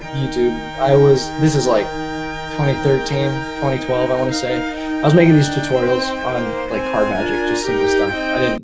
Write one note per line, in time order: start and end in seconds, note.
0.00 3.83 D#3
0.00 7.16 D#4
0.00 5.74 A#4
0.00 4.29 G5
3.83 5.26 D#4
4.29 4.76 F5
4.76 6.66 G5
5.27 5.73 D4
5.73 6.20 C4
5.73 7.14 C5
6.21 6.69 A#3
6.69 7.15 C4
6.69 7.64 G#5
7.14 7.62 D4
7.14 7.63 F4
7.14 8.10 A#4
7.62 8.09 D#4
7.62 8.09 G4
7.62 8.58 G5
8.09 8.58 C4
8.09 8.57 D#4
8.09 8.58 D#5